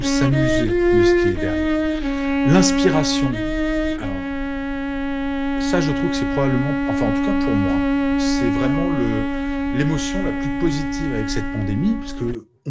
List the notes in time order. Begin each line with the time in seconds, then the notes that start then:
0.01 C#4
0.32 D#4
0.68 F4
1.36 D#4
2.01 C#4
3.32 D#4
4.00 C#4